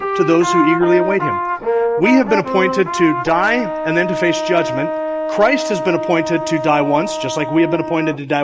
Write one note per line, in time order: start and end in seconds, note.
0.00 0.40 G4
0.41 0.81 F4
0.81 1.19 D#4
1.19 1.60 F4
1.62 2.02 A#3
2.02 2.23 D#4
2.26 2.44 D4
2.44 2.85 C4
2.85 3.26 F4
3.28 8.17 D#4